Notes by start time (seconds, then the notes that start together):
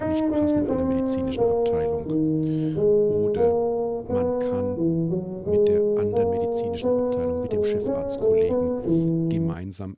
0.00 D#4
0.30 D4
0.68 C4
1.37 A#3
2.05 D#3
2.76 G#3
3.36 A#3
4.09 B3
4.77 E3
5.09 F#3
5.45 G#3
6.12 A#3
6.82 B3
7.49 G#3
7.85 C#4
8.20 A3
8.48 B3
8.86 E3